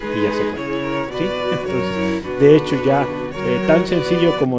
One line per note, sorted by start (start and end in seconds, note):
0.00 0.55 G#3
0.00 0.55 D#4
0.00 0.80 G#4
0.00 0.55 B4
0.55 1.07 C#3
0.55 1.10 E4
0.55 1.11 C#5
0.82 1.09 A#4
1.07 1.62 B2
1.07 1.95 F#4
1.07 1.66 B4
1.07 1.64 D5
1.64 2.22 F#2
1.64 2.22 A#4
1.64 2.20 C#5
1.95 2.22 E4
2.22 3.35 B2
2.22 3.31 D4
2.22 3.33 F#4
2.22 3.31 B4
3.31 3.89 F#3
3.31 4.42 F#4
3.31 3.88 A#4
3.31 3.86 C#5
3.89 4.44 B3
3.89 4.45 B4
3.89 4.45 D5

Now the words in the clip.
y ya se fue. Entonces, de hecho ya eh, tan sencillo como